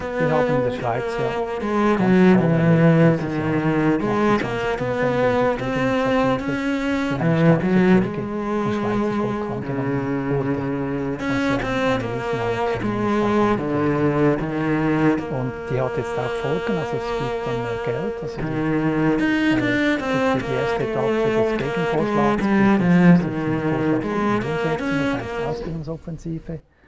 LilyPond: \new Staff \with { instrumentName = "cello" } { \time 4/4 \tempo 4 = 75 b4 ais4 gis8 fis8 e4 | dis4 gis8 ais8 b4 c'4 | cis'4 e8 fis8 gis2 | cis2 cis'8 c'8 ais4 |
gis4 d4 dis4 ais4~ | ais2. dis4 | dis'8 d'8 c'8 ais8 a4 ais8 gis8 | g8 f8 dis4 gis8 ais8 cis'8 ais8 | }